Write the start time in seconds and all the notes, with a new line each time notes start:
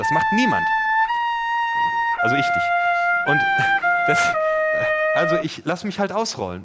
0.00 A5
1.08 A#5
2.17 F5
3.26 G5
3.81 F5
4.33 D#5